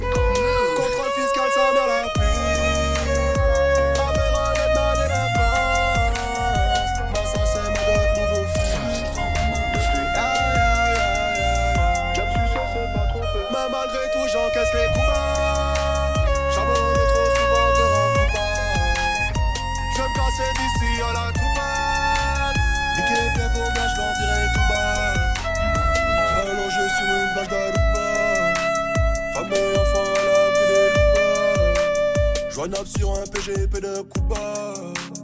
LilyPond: \new Staff \with { instrumentName = "violin" } { \time 4/4 \tempo 4 = 59 b'4 cis''4 dis''4 cis''4 | dis''4 f''4 fis''4 dis''4~ | dis''4 f''2.~ | f''4 dis''2. |
cis''2 gis''4 ais''4~ | ais''4 a''4 gis''4 fis''4~ | fis''4 e''4 fis''4 e''4~ | e''4 d''2. | }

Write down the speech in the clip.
Contrôle fiscal, sa mère la pue. Affaire honnête, ma délinquance. Moi, ça, c'est ma de nouveau fou. Aïe, aïe, aïe, aïe. Même si ça s'est pas trompé. Mais malgré tout, j'encaisse les coups bas. Charbonner trop souvent te rend coupable. Je vais me casser d'ici à la Tupac. Niquer bien vos je l'en dirai tout bas. Allongé sur une bâche d'Aruba. Femme et enfant à l'abri des loupas. Joignable sur un PGP de Cuba.